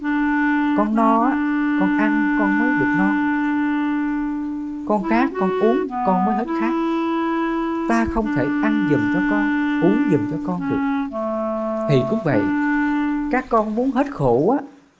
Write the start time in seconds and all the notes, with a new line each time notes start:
0.00 D4
0.91 C#4
1.18 D4
5.00 E4
5.31 F#4
5.86 B3
6.44 E4
8.21 D4
10.55 C#4
11.09 A3
12.26 D4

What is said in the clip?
Con no con ăn con mới được no. Con khát con uống con mới hết khát. Ta không thể ăn dùm cho con, uống dùm cho con được. Thì cũng vậy, các con muốn hết khổ á